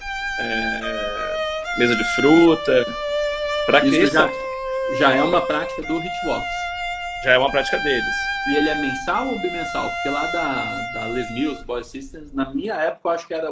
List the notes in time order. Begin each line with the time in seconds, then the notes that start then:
0.00 G5
0.81 D#5
1.64 F5
2.47 D5
4.15 C5
5.83 F5
7.47 G5
9.14 F5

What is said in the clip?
é, mesa de fruta. Para que já, já é uma prática do Hitbox já é uma prática deles. E ele é mensal ou bimensal? Porque lá da, da Les Mills, Boy Systems, na minha época, eu acho que era